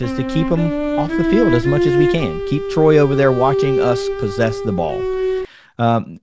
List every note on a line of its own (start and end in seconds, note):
0.00 0.55 C4
0.55 1.09 D4
1.09 1.63 E4
1.63 2.18 F4
2.18 4.89 G4
4.89 5.43 F#4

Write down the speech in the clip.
is to keep them off the field as much as we can. Keep Troy over there watching us possess the ball. Um,